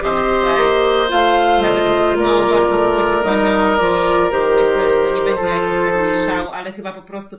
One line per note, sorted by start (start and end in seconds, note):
0.00 0.56 C4
0.00 1.07 G4
0.00 2.18 C5
0.00 1.10 D#5
0.56 1.10 A#3
1.08 2.15 A3
1.08 3.22 F4
1.08 1.61 F5
1.61 2.15 D#5
2.15 2.68 A#3
2.15 5.35 A#4
2.15 3.23 D5
2.70 3.23 A3
3.23 3.78 G3
3.23 3.77 D#4
3.23 3.77 D#5
3.77 4.31 F3
3.77 4.30 F4
3.77 4.30 D5
4.30 5.38 D#3
4.30 5.37 G4
4.30 6.45 C5
5.35 6.46 F3
5.35 5.92 F4
5.35 6.43 A4
5.94 6.46 D#4